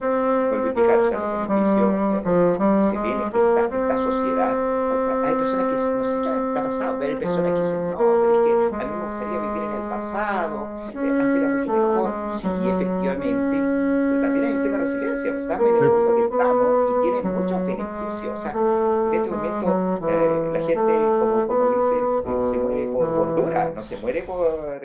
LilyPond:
\new Staff \with { instrumentName = "bassoon" } { \time 4/4 \tempo 4 = 81 c'4 ais8 gis8 g4 f8 g8 | gis8 ais8 c'2.~ | c'4.~ c'16 f4 ais4 gis16~ | gis2~ gis8. cis'4 a16~ |
a16 gis8 fis4 cis'2~ cis'16~ | cis'4 ais4 b4~ b16 fis8. | gis4 a4 gis8 fis8 e4 | a4 b4 b,4 e4 | }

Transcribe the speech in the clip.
vuelvo a indicar, o sea, los beneficios eh, que se ven esta, esta sociedad. Hay personas que, no sé si está, pasado, pero hay personas que dicen, no, pero es que a mí me gustaría vivir en el pasado, eh, antes era mucho mejor. Sí, efectivamente, pero también hay un tema de resiliencia, pues estamos en el mundo que estamos y tiene muchos beneficios. O sea, en este momento eh, la gente, como, como dicen, eh, se muere por gordura, no se muere por,